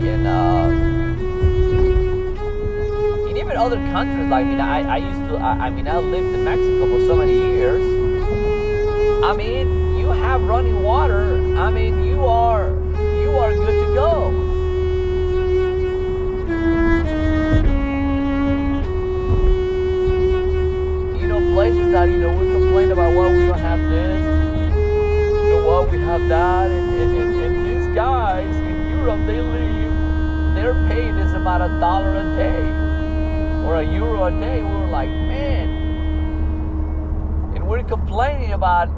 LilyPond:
\new Staff \with { instrumentName = "viola" } { \time 4/4 \tempo 4 = 51 e'4 fis'4 gis'4 cis'4~ | cis'4 fis'2 gis'4 | fis'2. gis'4 | fis'2 e'8 dis'8 cis'4 |
fis'2 f'4 fis'8 f'8 | dis'4 gis'4 f'2 | dis'1~ | dis'1 | }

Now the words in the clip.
in, um, in even other countries. Like, I mean, I, I used to, I, I mean, I lived in Mexico for so many years. I mean, you have running water. I mean, you are, you are good to go. You know, places that, you know, we complain about, well, we don't have this you know, why we have that, and and, and, these guys in Europe they live, their pay is about a dollar a day or a euro a day. We were like, man, and we're complaining about